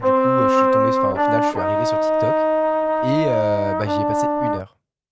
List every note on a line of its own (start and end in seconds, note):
0.01 1.15 C4
1.15 1.54 D4
1.56 3.85 D#4
3.85 4.60 D4